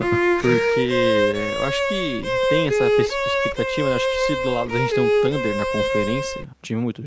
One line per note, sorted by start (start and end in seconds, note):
0.00 0.42 F4
0.42 0.87 A#4
0.89 1.33 C5
1.33 2.22 C#5
2.23 2.67 C5
2.68 3.09 G#4
3.09 3.53 C#5
3.55 4.66 C5
4.69 4.91 A#4
4.91 5.31 G#4
5.31 6.42 C5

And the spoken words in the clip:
Porque eu acho que tem essa expectativa, né? Acho que se do lado a gente tem um Thunder na conferência, um time muito